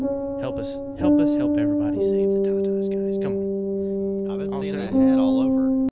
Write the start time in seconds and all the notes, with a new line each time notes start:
0.00 C#4
1.00 D4
1.95 G3
4.91 C4